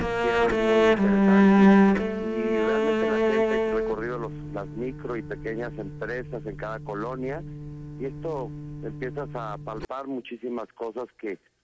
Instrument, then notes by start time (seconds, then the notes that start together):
cello
0.00 A#3
0.50 A3
0.97 G3
1.98 A3
3.92 D3